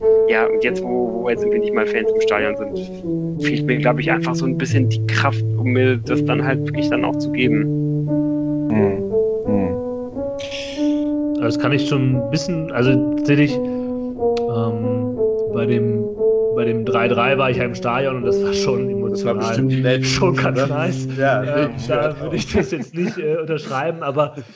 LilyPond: \new Staff \with { instrumentName = "tuba" } { \time 4/4 \tempo 4 = 89 a4 fis4 gis4 a8 cis'8 | fis8 e8 d4 e4 a,4~ | a,4 d4 d'4 d4 | d'4 g8 a8 b4 cis'4 |
d'2 cis'4 d'4 | b4 ais4 b8 a8 gis4 | a4 g4 fis4 g4~ | g4 c2. | }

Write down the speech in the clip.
ja, und jetzt, wo, wo jetzt irgendwie nicht mal Fans im Stadion sind, fehlt mir, glaube ich, einfach so ein bisschen die Kraft, um mir das dann halt wirklich dann auch zu geben. Hm. Hm. Das kann ich schon ein bisschen, also tatsächlich ähm, bei dem bei dem 3-3 war ich ja im Stadion und das war schon emotional. Das war nett, schon ganz oder? nice. Ja, ähm, da würde ich das jetzt nicht äh, unterschreiben, aber